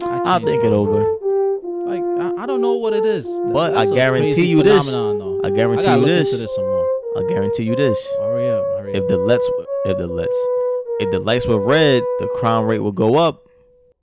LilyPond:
\new Staff \with { instrumentName = "horn" } { \time 4/4 \tempo 4 = 149 f'4 ais'4 a'4 g'4 | f'2 g'4 a'4 | f'4 g'4 gis'4 g'4 | gis'4 g'2. |
c''4. ais'4. c''4 | cis''2 b'2 | cis''4 b'2 ais'4 | b'1 | }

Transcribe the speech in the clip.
I I'll changed think my it over. mind. Like I, I don't know what it is. But I guarantee you this. Though. I I guarantee gotta you this. this some more. I guarantee you this. Hurry up, hurry If up. the lights, if the lights, if the lights were red, the crime rate would go up.